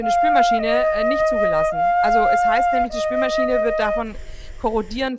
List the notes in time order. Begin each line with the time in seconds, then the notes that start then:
0.00 F5
0.58 D#5
1.71 F5
2.89 D#5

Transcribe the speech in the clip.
eine Spülmaschine äh, nicht zugelassen. Also es heißt nämlich, die Spülmaschine wird davon korrodieren